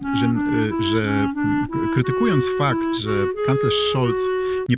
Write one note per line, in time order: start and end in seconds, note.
0.00 0.32 C#4
0.32 0.66 D4
0.67 1.00 E4
1.01 1.33 C#4
1.33 1.66 D4
1.68 2.00 E4
2.00 2.66 F#4
2.66 2.99 E4
3.03 3.33 F#4
3.33 4.00 G#4
4.00 4.66 F#4